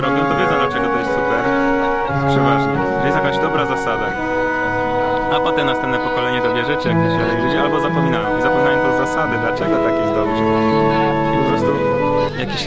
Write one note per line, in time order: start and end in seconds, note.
0.00 0.35 C#4
0.00 0.70 G#4
0.00 1.02 C#5
0.00 0.69 F5
0.37 0.71 B3
0.70 1.05 A#3
0.70 4.11 C#4
0.70 2.06 F#5
1.04 1.39 G#3
1.04 1.38 B4
1.40 2.08 C#4
1.40 2.09 A#4
2.06 2.75 C#3
2.06 2.76 G#4
2.06 2.74 F5
2.74 4.11 F#3
2.74 4.12 A#4
2.74 6.83 F#5
4.12 6.84 B3
4.12 6.84 D#4
4.12 10.24 B4
6.84 7.16 E3
6.84 8.21 E4
6.84 8.22 G#5
7.16 7.50 F#3
7.53 7.87 G#3
7.87 8.21 E3
8.21 9.58 B3
8.21 9.57 D#4
8.21 9.58 F#5
9.57 10.25 G#3
9.57 11.95 E4
9.57 10.26 E5
10.24 11.61 A3
10.24 11.61 A4
10.24 11.60 C#5
11.60 12.29 G#3
11.60 12.29 B4
11.95 12.29 D4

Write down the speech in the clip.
robią, to wiedzą, dlaczego to jest super. Przeważnie. Że jest jakaś dobra zasada. A potem następne pokolenie to bierze, czy jakieś ludzie, albo zapominają. I zapominają tą zasadę, dlaczego tak jest dobrze. I po prostu jakiś